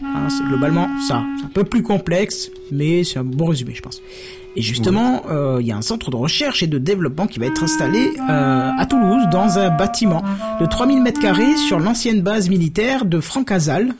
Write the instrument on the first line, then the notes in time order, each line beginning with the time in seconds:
clarinet
0.00 C#4
1.48 F#4
7.42 D#4
8.14 C4
8.87 A#3
10.01 A3
10.19 G3
10.38 A3
11.11 D4